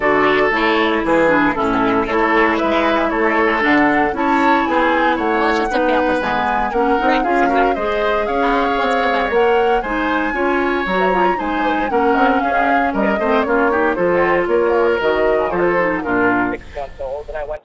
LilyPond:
<<
  \new Staff \with { instrumentName = "flute" } { \time 4/4 \tempo 4 = 116 d''4 cis''4 b'4 a'4 | cis''4 e''4 cis''4 fis''4 | a''4 gis''4 fis''2 | gis''4 fis''4 f''4 dis''4 |
f''2 fis''4 gis''4~ | gis''4 ais''4 gis''4 fis''4 | f''4 dis''4 cis''4 c''4 | cis''4 dis''4 c''4 ais'4 | }
  \new Staff \with { instrumentName = "oboe" } { \time 4/4 a'2 gis'4 e'4 | a'4 b'4 a'2 | cis''4 gis'4 cis''4 b'4~ | b'4 ais'4 gis'8 ais'8 c''4 |
cis''2. c''4 | cis''2 c''4 ais'4 | gis'4 ais'8 c''8 f'8 g'8 a'4 | ais'2 a'4 f'4 | }
  \new Staff \with { instrumentName = "clarinet" } { \time 4/4 fis'4 e'4. d'8 cis'4 | e'2. d'4 | e'2. dis'4 | b4 cis'8 dis'8 f'8 fis'8 gis'4~ |
gis'2 ais'4 dis'4 | f'4 fis'8 f'8 dis'4 cis'4~ | cis'4. c'8 cis'8 dis'8 f'4~ | f'4 fis'4 f'8 dis'8 d'4 | }
  \new Staff \with { instrumentName = "bassoon" } { \time 4/4 d4 a4 e4 a,4 | a4 gis4 a4 d4 | cis'4 b4 a4 b4 | gis4 ais8 c'8 cis'4 gis4 |
cis'4 c'4 ais4 gis4 | cis'4 fis4 gis4 ais8 c'8 | cis'4 g8 a8 ais4 f4 | ais4 dis4 f4 ais,4 | }
>>